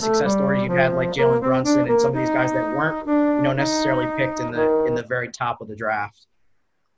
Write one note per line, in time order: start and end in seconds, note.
0.00 0.23 A3
0.23 0.67 G3
0.67 1.15 F3
1.17 1.41 A#3
1.41 1.63 C4
1.63 1.87 D4
1.87 2.11 A#3
2.13 3.05 D#4
3.05 3.53 D4
3.57 4.53 D#4
4.54 5.01 D#3